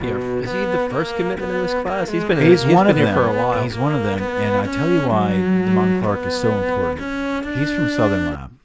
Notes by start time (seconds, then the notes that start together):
0.00 B2
0.45 B3
0.90 A#3
1.40 B3
1.88 A#3
2.08 G#3
2.33 A#3
2.77 B3
3.71 A#3
4.18 B3
4.65 C#4
5.11 F#3
6.04 B3
6.99 C#4
7.43 D4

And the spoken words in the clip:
be our. Is he the first commitment in this class? He's been. he's, he's one been of here them. for a while. He's one of them, and I tell you why Damon Clark is so important. He's from Southern Lab.